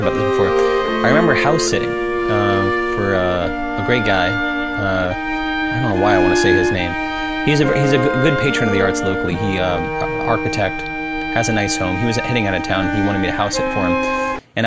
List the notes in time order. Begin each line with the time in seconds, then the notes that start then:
0.00 C4 G4 C5 D#5
0.42 A#3
0.86 A3 F4
1.69 A#3 A#4 D5
3.40 D4 F5
5.06 D#4 G5
5.90 D4 F4 G#5
6.76 D#4 G5
7.62 G#3 C5 F5
8.46 A#3 D4 A#4
9.31 D#3 D#4 G5
11.84 D#4
12.69 D4
13.52 C4 C5 G#5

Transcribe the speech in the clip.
about this before. I remember house sitting uh, for uh, a great guy. Uh, I don't know why I want to say his name. He's a he's a good patron of the arts locally. He um, architect has a nice home. He was heading out of town. He wanted me to house it for him and